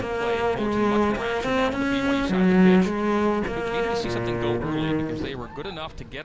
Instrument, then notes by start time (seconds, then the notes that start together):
cello
0.00 A#3
0.58 G#3
1.16 A#3
1.43 C4
1.72 C#4
2.29 F#3
2.85 G#3
3.47 A#3
4.03 A#2
4.62 D#3